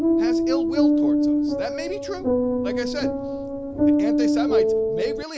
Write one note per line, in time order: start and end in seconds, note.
0.00 0.74 E4
0.74 1.48 D4
1.48 2.23 C#4
2.24 2.99 B3
3.01 3.76 C#4
3.77 4.48 D4
4.48 5.23 A3